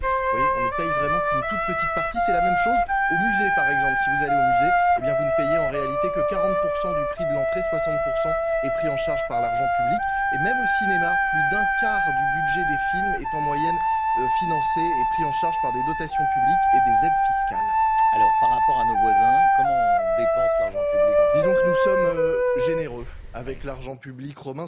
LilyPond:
\new Staff \with { instrumentName = "flute" } { \time 4/4 \tempo 4 = 84 c''4 d''4 e''4 f''4 | g''2 f''4 e''4 | d''2 e''2~ | e''4 f''4 g''2~ |
g''2~ g''8 a''4.~ | a''2~ a''8 g''4.~ | g''8 a''2 g''4 f''8 | e''4 d''4 c''4 b'4 | }